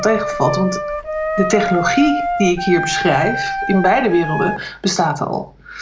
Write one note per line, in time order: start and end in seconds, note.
0.00 1.02 D5
1.04 1.50 D#5
1.50 2.52 F5
2.56 4.08 G5
4.08 4.56 G#5